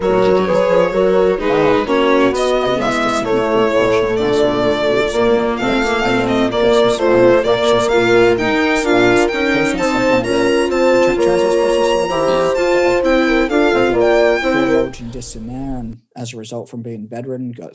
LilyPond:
<<
  \new Staff \with { instrumentName = "violin" } { \time 4/4 \tempo 4 = 129 cis''2. b'4 | cis''4 dis''4 e''4 cis''4~ | cis''4 d''2. | f''4. dis''8 d''4 c''4 |
d''4 f''4 g''4 f''4 | g''4 a''4 ais''4 a''4 | ais''2. a''4 | g''4 f''4 g''2 | }
  \new Staff \with { instrumentName = "horn" } { \time 4/4 ais'4 b'4 ais'4 gis'4 | fis'2 e'2~ | e'4 f'2.~ | f'1~ |
f'4 ais'2.~ | ais'4 c''4 ais'4 c''4 | cis''2 c''2~ | c''8 ais'8 a'4 d''4 c''8 ais'8 | }
  \new Staff \with { instrumentName = "viola" } { \time 4/4 fis'4 gis'4 fis'4 dis'4 | cis'4 b2 a4~ | a2. ais4 | c'8 ais8 c'4 ais4 f4 |
ais4 f'4 dis'4 f'4 | dis'2 f'2~ | f'2 g'4 f'4 | e'4 f'2 e'4 | }
  \new Staff \with { instrumentName = "bassoon" } { \time 4/4 fis4. f8 fis4 gis4 | ais4 b4 gis4 a4 | a,4 d2 ais4 | a2 ais4 a4 |
ais2 dis'4 d'4 | cis'4 c'4 cis'4 c'4 | ais2 e'4 f'4 | c'4 d'8 c'8 ais4 c'4 | }
>>